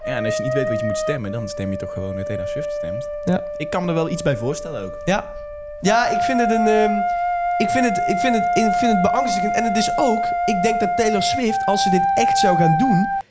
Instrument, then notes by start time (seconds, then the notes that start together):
flute
0.00 D#5
1.17 D5
5.84 F5
11.47 G5